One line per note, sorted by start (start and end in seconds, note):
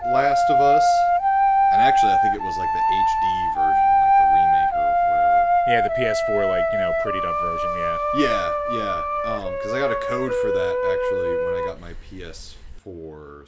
0.00 1.18 F5
1.18 2.35 G5
2.38 3.54 A5
3.54 4.71 G5
4.71 5.88 F5
5.88 7.05 E5
7.05 9.40 D5
9.42 10.27 C#5
10.27 11.74 B4